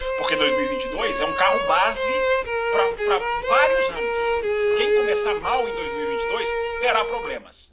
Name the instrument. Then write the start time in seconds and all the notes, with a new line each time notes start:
violin
0.00 C5
0.98 C#5
1.95 C5
2.44 A#4
2.98 G#4
3.18 A#4
3.42 C5
3.94 A#4
4.42 G#4
5.42 A#4